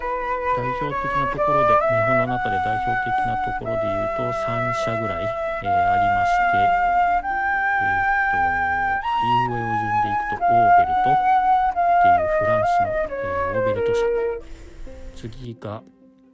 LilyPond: \new Staff \with { instrumentName = "flute" } { \time 4/4 \tempo 4 = 133 b'2 cis''4 d''4 | e''4 fis''2. | e''1~ | e''8 f''2.~ f''8 |
g''1 | ais''4 gis''2 f''4 | fis''2 f''4 dis''4 | f''8 dis''8 cis''4 c''8 ais'4. | }